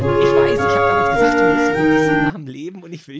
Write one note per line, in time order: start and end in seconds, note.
0.00 0.58 C#3
0.00 0.56 F4
0.00 0.58 G#4
0.00 0.57 C#5
0.56 1.16 C#4
0.56 1.14 G#4
0.56 1.15 C#5
0.56 1.73 F5
1.15 1.74 A#3
1.15 1.75 D4
1.15 2.30 A#4
1.73 2.30 D#3
1.73 2.04 D#4
1.73 2.30 G5
2.04 2.30 D4